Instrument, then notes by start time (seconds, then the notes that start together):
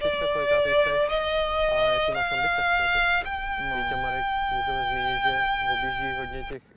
violin
0.00 D5
1.09 D#5
2.14 F5
3.24 G5